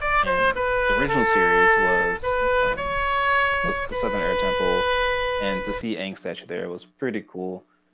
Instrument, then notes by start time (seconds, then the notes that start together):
oboe
0.00 D5
0.25 C5
0.55 B4
1.07 A4
2.22 B4
2.76 C#5
3.91 B4